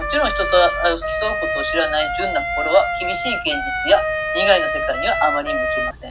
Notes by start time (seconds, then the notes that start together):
0.00 D5
1.01 D#5
1.98 F5
3.49 F#5
3.94 D#5
4.92 E5
5.45 D#5